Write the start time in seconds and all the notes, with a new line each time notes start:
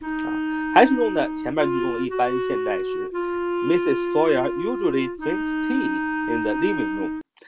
0.01 D#4
1.56 F4
2.07 F#4
3.11 F4
5.17 D#4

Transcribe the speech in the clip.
啊，还是用的前面句中的一般现在时。Mrs. Sawyer usually drinks tea In the living room,